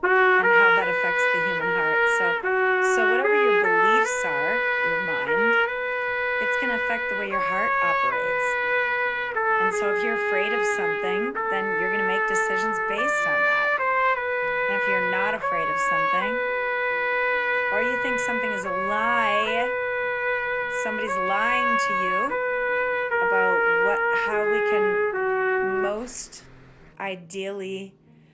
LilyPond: \new Staff \with { instrumentName = "trumpet" } { \time 4/4 \tempo 4 = 74 fis'8 ais'8 b'4 ais'4 fis'4 | gis'8 a'8 b'4. ais'8 b'4~ | b'4 cis''4 b'4. a'8 | gis'2 a'2 |
d''4 c''8 b'4. cis''4 | b'2. cis''4 | b'2 cis''4. b'8~ | b'8 ais'4. gis'4 fis'4 | }